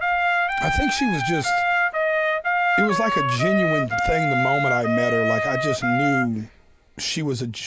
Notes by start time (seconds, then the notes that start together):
0.00 F5
0.48 G5
0.97 G#5
1.19 G5
1.44 F5
1.92 D#5
2.44 F5
2.88 C#5
3.39 D#5
3.90 F5
4.83 D#5
5.81 F5